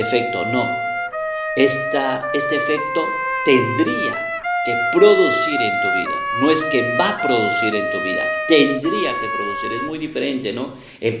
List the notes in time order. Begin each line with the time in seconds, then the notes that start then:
0.00 F5
1.11 D#5
2.21 D5
2.76 C5
3.86 D5
4.13 E5
4.43 F5
4.97 E5
5.50 F5
6.05 C#5
6.60 D#5
7.18 F5
7.71 D#5
8.84 C#5